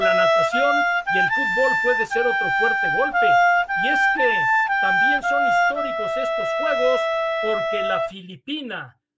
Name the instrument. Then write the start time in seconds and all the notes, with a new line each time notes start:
clarinet
0.00 E5
0.51 F5
1.05 G5
1.29 A5
2.09 G5
3.12 F5
3.67 G5
4.16 A5
4.67 G5
5.22 F5
5.74 E5